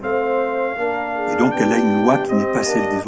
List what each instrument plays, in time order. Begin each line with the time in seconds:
0.00 tuba A3, trombone C4, horn C5, trumpet F5
0.77 tuba A#3, trombone D4, horn A#4
1.15 horn G#4
1.51 tuba B3, horn G4, trumpet G5
2.28 trombone C4, tuba C4, trumpet D#5
2.65 tuba A#3, trombone D4